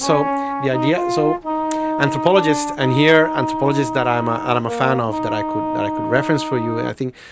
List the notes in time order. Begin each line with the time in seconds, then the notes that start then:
0.00 C#4
0.70 D#4
0.92 F4
1.42 D#4
2.31 D4
2.76 D#4
4.62 A#3
5.07 D#4